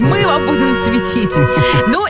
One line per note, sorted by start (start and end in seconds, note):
0.00 1.28 F#3
0.00 1.95 F#4
0.00 1.29 A#4
0.00 1.30 C#5
1.30 1.95 B3
1.30 1.95 B4
1.30 1.95 D#5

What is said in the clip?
мы вам будем светить. Ну